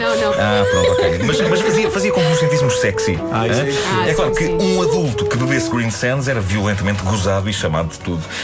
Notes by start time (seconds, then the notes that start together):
0.00 C#5
0.47 B4
1.25 A4
1.96 B4
2.92 A4
3.18 E4
3.40 F#4
3.63 G#4
3.93 A4
5.12 G#4
5.35 E4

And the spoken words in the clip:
não, não. Ah, pronto, ok. Mas, mas fazia, fazia com que nos sentíssemos sexy. Ah, isso é Ah, é claro sim, que sim. um adulto que bebesse Green Sands era violentamente gozado e chamado de tudo.